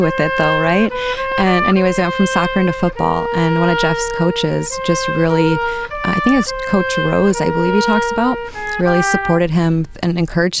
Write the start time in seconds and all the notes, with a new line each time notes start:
0.00 C5
0.89 B4
1.16 C5
1.45 D5
1.75 C5
2.95 A#4
4.70 C5
5.28 A#4
5.90 D5
6.46 C5
7.33 A#4
8.53 G#4
8.84 G4